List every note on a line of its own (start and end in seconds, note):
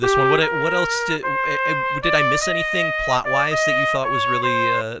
0.02 0.40 G4
0.40 1.21 A#4
1.22 2.02 C5
2.02 2.41 D5
2.41 3.21 D#5
3.24 3.50 D5
3.50 4.00 D#5
4.03 4.43 C#5
4.43 4.82 C5